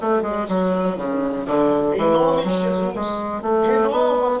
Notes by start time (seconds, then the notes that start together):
0.00 A3
0.22 G#3
0.48 F#3
0.96 C#3
1.47 D3
1.97 E3
2.43 F#3
2.95 G#3
3.41 A3
3.91 B3